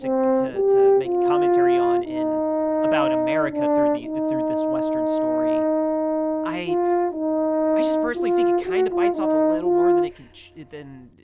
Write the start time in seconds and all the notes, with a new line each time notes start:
0.00 C4
0.54 G4
1.04 F4
2.04 D#4
3.51 D4
4.02 D#4
6.65 F4
7.11 D#4
8.14 F4
8.65 F#4
8.90 F4
9.13 D#4
9.61 F4